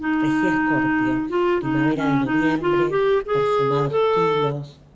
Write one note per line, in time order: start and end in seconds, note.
0.00 1.29 D#4
1.29 1.61 F4
1.61 1.93 D#4
1.95 2.25 C#4
2.25 2.57 D#4
2.60 2.90 F4
2.90 3.22 G4
3.25 3.90 G#4
3.90 4.52 A4